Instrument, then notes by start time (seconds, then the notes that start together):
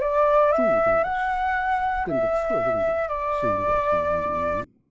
flute
0.00 D5
0.52 E5
1.03 F#5
2.08 E5
3.08 D5